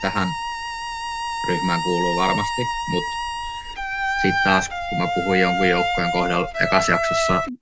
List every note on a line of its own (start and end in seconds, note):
0.00 3.75 A#5
3.75 4.69 G5
4.70 6.53 F5
6.53 7.47 E5